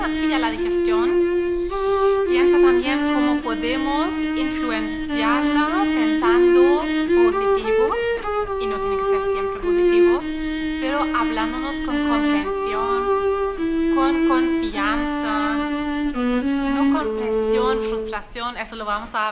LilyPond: \new Staff \with { instrumentName = "viola" } { \time 4/4 \tempo 4 = 106 dis'4 f'2 g'4 | f'4 d'4 dis'2~ | dis'4 d'4 dis'4 f'4 | dis'8 f'8 g'8 a'8 ais'8 gis'8 g'4~ |
g'4 f'4 dis'2~ | dis'4 d'4 g'2 | e'2 d'2~ | d'8 b8 cis'4 a2 | }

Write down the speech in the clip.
así a la digestión, piensa también cómo podemos influenciarla pensando positivo, y no tiene que ser siempre positivo, pero hablándonos con comprensión, con confianza, no con presión, frustración, eso lo vamos a